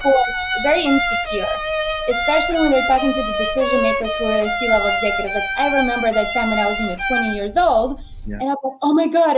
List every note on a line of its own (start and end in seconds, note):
0.00 0.84 F#5
0.84 1.25 F5
1.25 2.10 D#5
2.10 2.52 F5
2.54 2.73 F#5
2.73 2.94 F5
2.97 3.60 D#5
3.60 4.02 C#5
4.04 4.44 D#5
4.44 5.26 F5
5.26 6.10 G5
6.12 6.96 F5
6.98 7.40 G5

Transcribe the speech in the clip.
who are very insecure especially when they're talking to the decision makers who are the C-level executives. Like I remember that time when I was, you know, 20 years old, yeah. and I'm like, oh my God.